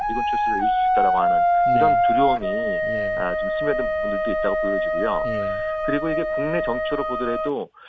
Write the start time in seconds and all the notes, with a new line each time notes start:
0.00 G#5
0.59 F#5
1.19 F5
2.40 D#5